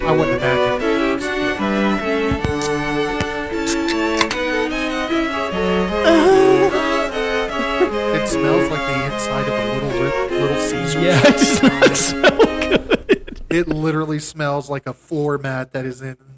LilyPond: <<
  \new Staff \with { instrumentName = "violin" } { \time 4/4 \tempo 4 = 150 b'8 cis''8 d''4 e''4 fis''4 | e''2 fis''2~ | fis''8. a''2 fis''4 gis''16~ | gis''16 fis''8 e''4 dis''2 cis''16~ |
cis''8. e''4 fis''4 e''4 dis''16~ | dis''8. cis''4 f''4 dis''4~ dis''16~ | dis''8. cis''4 dis''4 f''4~ f''16~ | f''2. dis''4 | }
  \new Staff \with { instrumentName = "violin" } { \time 4/4 fis'4 b'4 a'8 g'8 fis'4 | b'4 a'2.~ | a'4.~ a'16 cis''4 b'8 a'8 dis''16~ | dis''4~ dis''16 cis''4. c''4 gis'16~ |
gis'8. cis''4 dis''4 cis''4 c''16~ | c''8. gis'4 cis''4 c''4~ c''16~ | c''8. ais'4 gis'2~ gis'16~ | gis'1 | }
  \new Staff \with { instrumentName = "viola" } { \time 4/4 d'8 e'8 fis'4 e'4 d'4~ | d'4 cis'4 d'2~ | d'8. e'2 dis'4~ dis'16~ | dis'8. e'8 gis'8 a'4 gis'8 fis'8 e'16~ |
e'8. gis'4 a'4 gis'4~ gis'16~ | gis'8. e'4 gis'2~ gis'16~ | gis'8. f'8 fis'8 f'8 dis'8. cis'4~ | cis'2. dis'4 | }
  \new Staff \with { instrumentName = "cello" } { \time 4/4 b,4 b4 cis'4 d'4 | g4 a4 d4.~ d16 d'16~ | d'8. cis'4 a4 b4 c'16~ | c'8. cis'4 fis4 gis4 cis16~ |
cis8. cis'4 c'4 cis'4 gis16~ | gis8. cis4 cis'4 gis4~ gis16~ | gis8. ais4 c'4 cis'4~ cis'16~ | cis'4 cis4 cis'4 c'4 | }
>>